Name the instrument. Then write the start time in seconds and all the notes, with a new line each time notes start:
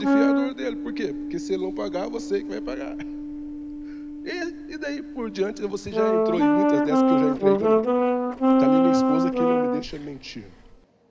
saxophone
0.00 C#4
0.49 D4
5.89 A3
6.38 D4
6.87 C4
7.37 G3
7.61 A3
7.84 B3
8.38 C4
9.33 B3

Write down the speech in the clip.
de fiador dele. Por quê? Porque se ele não pagar, você que vai pagar. E, e daí por diante, você já entrou em muitas dessas que eu já entrei também. Está ali minha esposa que não me deixa mentir.